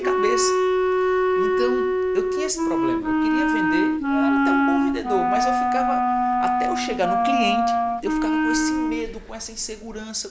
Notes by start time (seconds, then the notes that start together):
0.00 F#4
2.54 E4
3.00 D#4
3.99 C#4
5.01 B3
7.00 A#3
8.02 D#4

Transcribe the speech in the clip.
cabeça. Então eu tinha esse problema, eu queria vender, eu era até um bom vendedor, mas eu ficava, até eu chegar no cliente, eu ficava com esse medo, com essa insegurança,